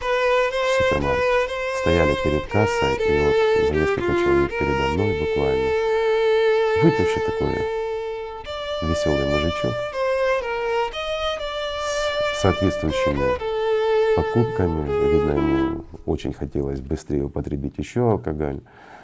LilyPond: \new Staff \with { instrumentName = "violin" } { \time 4/4 \tempo 4 = 121 b'4 c''4 b'4 c''4~ | c''4 ais'4 a'4. g'8 | f'4 ais'4 a'2~ | a'1~ |
a'4 d''2. | c''4 ais'4 dis''4 d''4~ | d''2 c''8 b'8 a'4~ | a'2 gis'4 e'4 | }